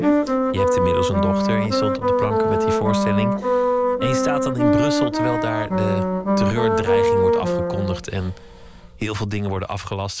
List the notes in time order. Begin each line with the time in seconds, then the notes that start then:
0.00 D4
0.26 C4
0.55 B3
1.11 G3
1.69 C4
2.01 B3
2.28 A3
2.82 G3
3.41 B3
3.98 C4
4.57 D4
5.11 D#4
5.69 F#3
6.24 G3
6.55 A3
6.84 A#3
7.42 F3